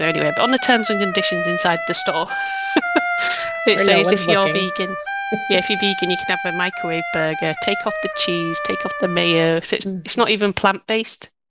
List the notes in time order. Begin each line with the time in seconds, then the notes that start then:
0.00 E5
0.57 F#5
0.85 E5
1.11 D#5
1.67 E5
1.95 F#5
2.28 G5
2.81 F5
3.35 E5
3.95 D5
5.05 G5
6.72 F5
7.32 G5
7.56 F5
7.86 D#5
8.13 D5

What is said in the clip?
or anywhere, but on the terms and conditions inside the store, it no says one's if you're looking. vegan, yeah, if you're vegan, you can have a microwave burger, take off the cheese, take off the mayo. So it's Mm. it's not even plant-based.